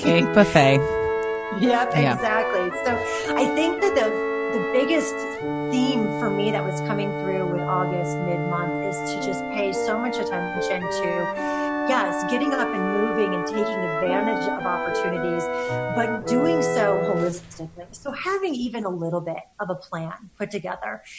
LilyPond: <<
  \new Staff \with { instrumentName = "trumpet" } { \time 4/4 \tempo 4 = 111 b'4 cis''2. | d''4 e''4 fis''4 e''4~ | e''2 fis''2~ | fis''2 f''2~ |
f''2. g''4 | ais''4 a''2 d''4~ | d''4 e''4 fis''4 g''4 | fis''2 e''2 | }
  \new Staff \with { instrumentName = "horn" } { \time 4/4 gis'4 a'2 cis''4 | b'4 a'2.~ | a'1~ | a'1~ |
a'2 ais'4. c''8 | d''2. a'4~ | a'2. b'4~ | b'4. a'8 gis'2 | }
  \new Staff \with { instrumentName = "trombone" } { \time 4/4 e'2. fis'4~ | fis'4 e'4 d'4 cis'4~ | cis'2 d'2~ | d'1~ |
d'1 | g'4 fis'2.~ | fis'4 e'4 d'4 e'4~ | e'4 dis'4 b2 | }
  \new Staff \with { instrumentName = "tuba" } { \time 4/4 e4 a2 ais4 | b4 cis'4 d'4 a4~ | a2 d2~ | d1 |
d'4 c'4 ais4. a8 | g4 d'2.~ | d'4 cis'4 c'4 b8 a8 | b4 b,4 e2 | }
>>